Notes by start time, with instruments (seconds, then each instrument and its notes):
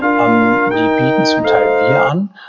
0.00 tuba D4, trombone F4, horn A#4, trumpet F5
0.70 tuba D#4, trombone D#4, trumpet G5
1.43 tuba A3, horn C5, trumpet F5